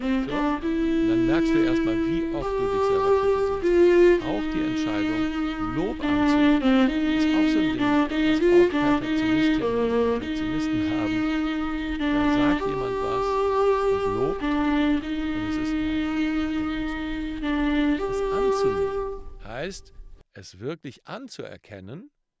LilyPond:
\new Staff \with { instrumentName = "viola" } { \time 4/4 \tempo 4 = 100 c'8 d'8 e'2. | g'2 f'4 dis'4~ | dis'2 d'4 c'8 dis'8~ | dis'4 d'8 dis'8 f'8 d'8 dis'4 |
ais4 dis'2. | d'4 g'2. | d'4 dis'2.~ | dis'4 d'4 g'2 | }